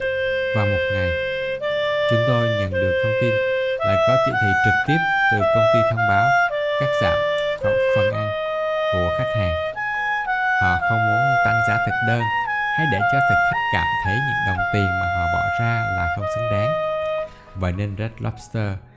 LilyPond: \new Staff \with { instrumentName = "clarinet" } { \time 4/4 \tempo 4 = 111 c''2. d''4~ | d''4 c''2 e''4 | fis''4 g''4 e''4 f''4 | d''2 c''4 dis''4~ |
dis''2 gis''4 fis''4 | f''2 fis''8 ais''8 gis''4 | f''4 ais''4 gis''4 f''4~ | f''2 dis''2 | }